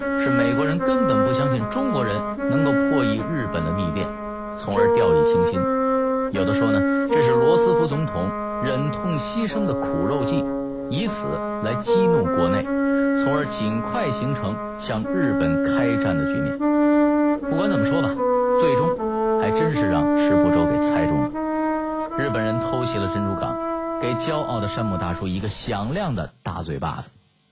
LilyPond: \new Staff \with { instrumentName = "bassoon" } { \time 4/4 \tempo 4 = 76 cis'4 c'4 gis4 cis'4 | gis2 ais4 c'4 | cis'4 ais4 gis2 | cis2 gis4 ais8 c'8 |
cis'4 gis2 cis'4~ | cis'4 d'4 cis'4 b4 | a4 d'2 dis'4 | e'1 | }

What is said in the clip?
是美国人根本不相信中国人能够破译日本的密电，从而掉以轻心。有的说呢，这是罗斯福总统忍痛牺牲的苦肉计，以此来激怒国内，从而尽快形成向日本开战的局面。不管怎么说吧，最终还真是让池步洲给猜中了。日本人偷袭了珍珠港，给骄傲的山姆大叔一个响亮的大嘴巴子，